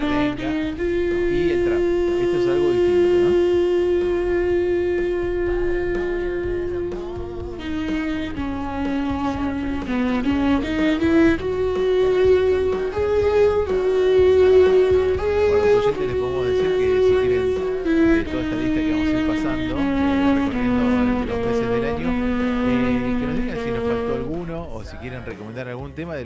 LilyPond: \new Staff \with { instrumentName = "viola" } { \time 4/4 \tempo 4 = 79 d'8 dis'8 f'2.~ | f'1~ | f'2 dis'4 cis'4~ | cis'4 b8 cis'8 dis'8 e'8 fis'4~ |
fis'4 gis'4 fis'2 | gis'4 fis'2~ fis'8 e'8 | dis'2 cis'4 b4 | ais4 b2 ais4 | }